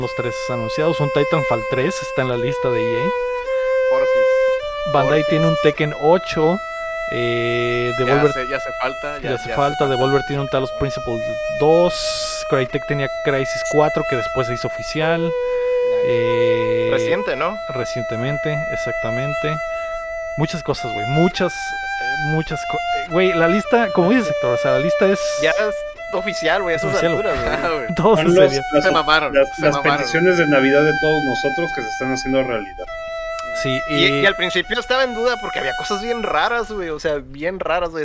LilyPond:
\new Staff \with { instrumentName = "violin" } { \time 4/4 \tempo 4 = 52 c''2 b'4 c''4 | d''4 e''2. | fis''4 dis''2 e''4~ | e''4 b'2 e''4~ |
e''2 f''8 g''4 f''8 | e''8 d''2 e''4.~ | e''8 fis''4 g''2~ g''8~ | g''8 e''4. fis''2 | }